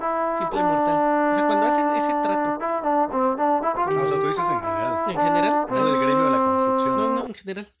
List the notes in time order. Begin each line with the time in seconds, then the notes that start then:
0.00 E4
0.54 D4
2.60 E4
2.83 D4
3.11 C4
3.37 D4
3.62 E4
3.75 F4
3.87 G4
4.36 F4
4.62 E4
5.16 D4
5.68 C4